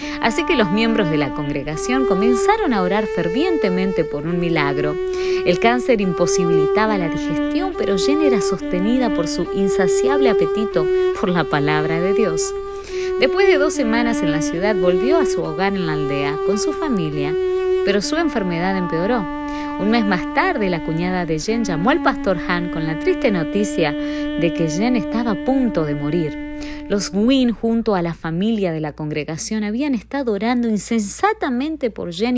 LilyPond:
\new Staff \with { instrumentName = "viola" } { \time 4/4 \tempo 4 = 70 d'2 g'4 a'4~ | a'4 fis'2 g'4 | d'4 g'4 d'4 g'4~ | g'8 fis'8 g'2 fis'4 |
d'4 fis'4 g'2 | fis'4 d'2.~ | d'4 cis'4 d'2~ | d'1 | }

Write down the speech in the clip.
Así que los miembros de la congregación comenzaron a orar fervientemente por un milagro. El cáncer imposibilitaba la digestión, pero Jen era sostenida por su insaciable apetito por la palabra de Dios. Después de dos semanas en la ciudad, volvió a su hogar en la aldea con su familia pero su enfermedad empeoró. Un mes más tarde, la cuñada de Jen llamó al pastor Han con la triste noticia de que Jen estaba a punto de morir. Los Wynne, junto a la familia de la congregación, habían estado orando insensatamente por Jen